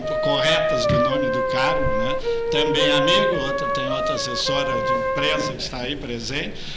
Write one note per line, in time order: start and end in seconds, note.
0.00 0.82 D#5
0.82 1.09 D5
1.09 2.20 C5
2.22 2.77 A#4
2.77 3.32 C5
3.32 3.87 C#5
3.88 4.15 D#5
4.15 4.43 C#5
4.45 5.56 C5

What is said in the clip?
corretas do nome do cargo, né? Também amigo, outra, tem outra assessora de empresa que está aí presente.